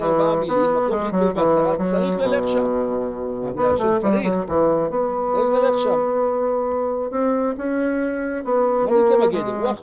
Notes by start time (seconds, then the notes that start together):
0.00 E3
0.48 B3
0.90 G#3
1.11 F#3
1.34 E3
1.78 F#3
2.21 B2
3.56 B3
3.77 A3
4.02 G3
4.22 F#3
4.47 E3
4.89 B3
7.10 C4
7.57 C#4
8.44 B3
8.88 A#3
9.31 G#3